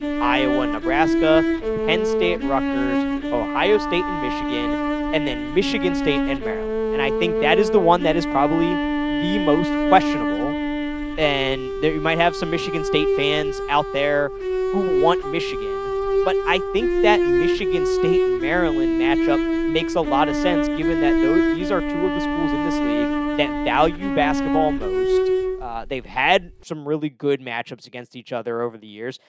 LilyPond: \new Staff \with { instrumentName = "viola" } { \time 4/4 \tempo 4 = 75 d'4 e'4 a4 cis'4 | d'2. cis'4 | a2 d'2~ | d'2 g'2~ |
g'2 fis'4 g'4~ | g'4 f'4 fis'4 e'4~ | e'4 d'4 e'4 d'4~ | d'2 cis'4 fis'4 | }